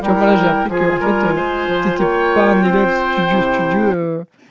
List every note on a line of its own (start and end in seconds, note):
0.00 0.65 G3
0.00 0.69 E4
0.00 0.69 A#4
0.00 0.68 G5
0.68 1.01 F3
0.68 3.30 F4
0.68 1.00 G#4
0.68 1.98 G#5
1.00 1.33 G3
1.00 1.32 A#4
1.35 1.67 G#3
1.35 1.99 C5
1.67 1.97 F3
1.97 2.62 A#3
1.97 2.65 C#5
1.97 3.94 G5
2.62 3.27 C4
2.62 3.94 C5
3.28 3.93 C3
3.28 3.94 E4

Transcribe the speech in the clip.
Tu vois, moi là, j'ai appris que en fait, tu n'étais pas un élève studieux, studieux euh,